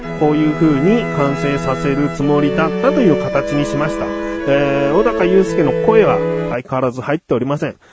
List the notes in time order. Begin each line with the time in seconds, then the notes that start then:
0.00 E3 B3 G#4 E5
2.17 F#3 F#4 A4 D5
3.30 G#3 E4 B4
4.39 A3 C#5
4.92 A4
5.45 E3 B4
6.01 D4 G#4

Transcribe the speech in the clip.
こういう風に完成させるつもりだったという形にしました。えー、小高祐介の声は相変わらず入っておりません。